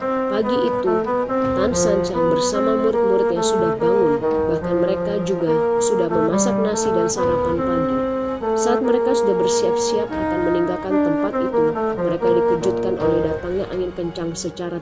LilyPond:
\new Staff \with { instrumentName = "bassoon" } { \time 4/4 \tempo 4 = 143 c'4 b4 a8 b8 c'4 | f4 b4 c'4 ais4 | a4 ais4 dis4 f4~ | f4 ais4. a8 g4 |
a4 b4 c'2 | a4 ais2. | dis'2 d'4 c'8 ais8 | a8 f8 ais4 ais,4 dis4 | }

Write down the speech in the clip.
Pagi itu, Tan Sancang bersama murid-murid yang sudah bangun, bahkan mereka juga sudah memasak nasi dan sarapan pagi. Saat mereka sudah bersiap-siap akan meninggalkan tempat itu, mereka dikejutkan oleh datangnya angin kencang secara